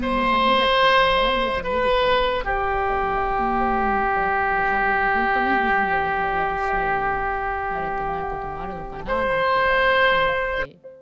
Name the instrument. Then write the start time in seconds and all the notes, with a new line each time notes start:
oboe
0.01 C5
1.63 B4
2.44 G4
9.07 C5